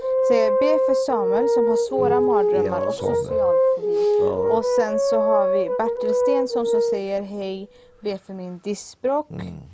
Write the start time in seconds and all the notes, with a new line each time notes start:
0.00 C5
1.08 A#4
1.88 G#4
2.69 C#5
2.98 A#4
3.27 C5
3.78 G#4
4.34 A#4
4.60 B4
4.85 C#5
5.66 B4
5.82 A#4
5.96 B4
6.49 A#4